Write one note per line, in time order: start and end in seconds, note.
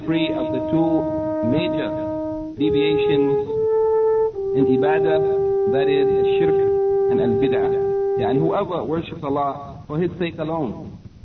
0.00 2.58 D#4
2.58 3.45 G#4
3.45 4.32 A4
4.33 8.68 G4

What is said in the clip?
free of the two major deviations in ibadah, that is shirk and al-bid'ah. And whoever worships Allah for His sake alone,